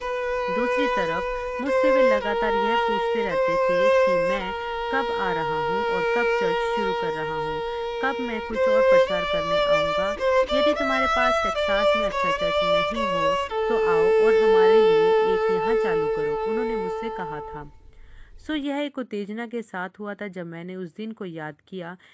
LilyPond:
\new Staff \with { instrumentName = "violin" } { \time 4/4 \tempo 4 = 109 b'2. c''4 | ais'2 c''2 | ais'1~ | ais'2.~ ais'8 c''8~ |
c''8 d''2 c''8 d''8 e''8~ | e''4 d''4 cis''8 d''4 cis''8~ | cis''8 a'2.~ a'8~ | a'1 | }